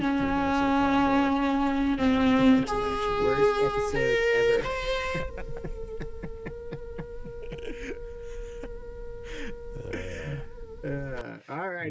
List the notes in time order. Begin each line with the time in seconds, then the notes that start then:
0.00 C#4
1.98 C4
2.67 G#4
3.95 A#4
4.64 C5
5.29 A#4